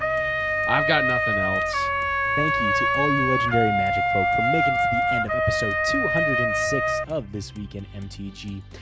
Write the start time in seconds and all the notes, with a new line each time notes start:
0.00 D#5
1.73 C#5
3.51 F5
5.28 D#5